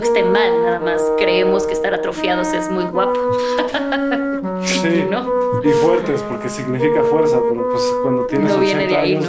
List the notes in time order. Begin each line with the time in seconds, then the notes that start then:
0.00 A#3
0.78 D#3
2.15 D#4
2.92 B3
3.71 C#4
4.42 F#3
5.23 B3
5.63 A#3
6.00 G#3
6.77 A#3
7.54 B3
8.29 D#4